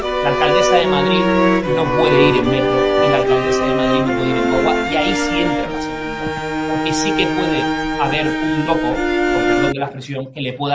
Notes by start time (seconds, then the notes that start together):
0.00 B3 F#4 B4 D5
0.81 F#3 A#4 C#5
1.24 E4
1.62 B2 D4 F#4 B4
2.43 B3 G4 D5
3.26 C4 D#5
4.04 A3 F4 F5
4.86 A#3 D4 A#4
5.65 D#3 D#4 G5
8.12 D#4
8.94 D4 F4 F5